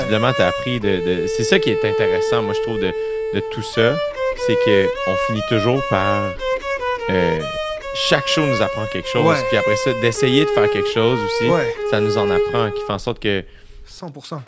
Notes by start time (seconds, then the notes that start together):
0.00 C#5
0.81 A4
3.73 D5
4.15 C5
4.37 B4
4.95 C#5
5.35 D#5
5.75 C#5
6.39 C5
6.61 C#5
6.79 B4
6.98 A#4
7.39 D#5
7.81 C#5
9.03 C5
10.14 G#4
10.94 A#4
11.76 G#4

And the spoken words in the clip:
Visiblement, tu as appris de. de- C'est ça qui est intéressant, moi, je trouve, de, de tout ça. C'est qu'on finit toujours par. euh, chaque show nous apprend quelque chose. Ouais. Puis après ça, d'essayer de faire quelque chose aussi, Ouais, ça nous en apprend, qui fait en sorte que 100%.